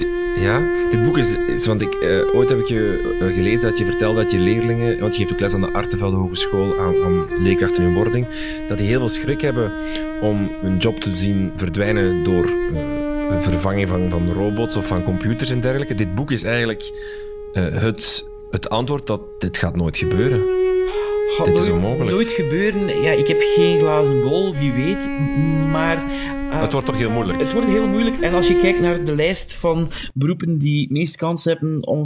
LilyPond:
\new Staff \with { instrumentName = "viola" } { \time 4/4 \tempo 4 = 66 f'2 g'4 f'4~ | f'2. g'4 | f'4 dis'2.~ | dis'4 f'4 d'4 dis'4~ |
dis'2 gis'2~ | gis'2 fis'4 gis'4 | ais'4 gis'2 cis'4~ | cis'4. c'16 ais16 c'4 f'4 | }